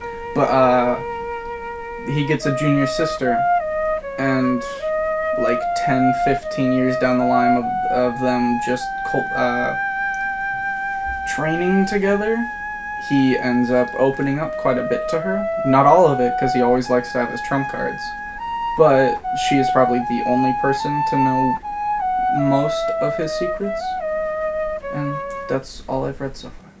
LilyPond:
\new Staff \with { instrumentName = "flute" } { \time 4/4 \tempo 4 = 75 ais'2. dis''4 | f''8 dis''8 cis''4 dis''4 f''4 | dis''4 f''8 fis''8 gis''4 g''4~ | g''2. gis''4~ |
gis''2 dis''4 e''4 | fis''4 gis''2 ais''8 gis''8 | fis''4 gis''4 a''4 gis''8 fis''8 | e''4 dis''8 e''16 fis''16 dis''4 cis''4 | }